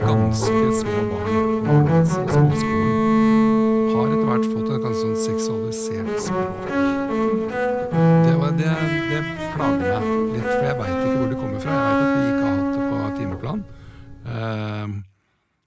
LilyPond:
\new Staff \with { instrumentName = "double bass" } { \time 4/4 \tempo 4 = 144 a,4 a4 gis4 a4 | d8 e8 fis8 d8 a2~ | a1~ | a2~ a8 gis8 fis4 |
cis'4 a4 b4 e4~ | e4 e'4. dis'8 cis'8 b8 | a4 b4 c'2 | cis'1 | }